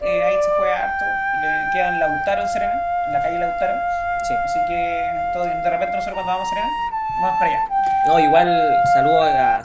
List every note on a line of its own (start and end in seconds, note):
0.00 0.75 D5
0.75 2.29 G5
2.30 6.13 F5
6.13 6.90 A#5
6.91 7.67 A5
7.69 8.45 G5
8.45 9.20 F5
9.20 9.58 G5